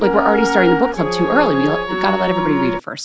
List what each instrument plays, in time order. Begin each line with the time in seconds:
0.00 bassoon A#3, clarinet C#4, oboe A#4, flute F#5
0.91 bassoon F3, clarinet G#4, oboe C#5, flute G#5
1.86 bassoon F#3, clarinet F#4, flute A#5
2.33 clarinet F4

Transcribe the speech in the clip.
Like we're already starting the book club too early. We got to let everybody read it first.